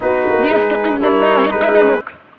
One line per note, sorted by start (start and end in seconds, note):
0.00 0.27 B3
0.00 1.00 D#4
0.00 0.49 F#4
0.00 1.02 B4
0.29 0.49 A#3
0.49 0.99 G#3
0.49 1.00 G#4
1.00 1.50 G3
1.00 1.49 E4
1.00 1.51 A#4
1.00 1.50 C#5
1.49 2.01 G#3
1.49 1.99 D#4
1.49 2.01 G#4
1.49 2.01 B4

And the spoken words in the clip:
ليستقم لله قدمك